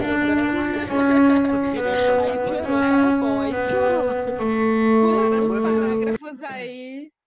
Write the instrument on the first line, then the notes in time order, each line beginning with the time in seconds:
double bass
0.00 D4
0.87 C#4
1.75 B3
2.63 C#4
3.51 B3
4.39 A3